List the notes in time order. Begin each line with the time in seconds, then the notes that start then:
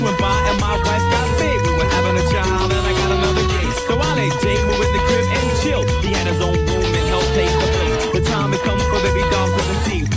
0.00 B4
0.65 A#4
1.22 B4
2.43 F#4
3.62 B4
6.04 A4
8.44 B4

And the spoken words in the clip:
went by and my wife got big. We were having a child and I got another case. So I let Jay move in the crib and chill. He had his own room and helped pay the bills. The time had come for baby doll to conceive.